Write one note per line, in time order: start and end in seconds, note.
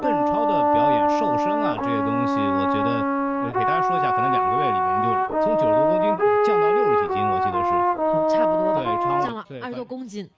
0.00 1.76 D4
1.79 3.53 C#4
3.53 5.29 F#4
5.31 6.18 D#4
6.18 7.06 G#4
7.08 7.52 F#4
7.52 7.96 F4
7.96 8.84 D#4
8.84 9.28 F4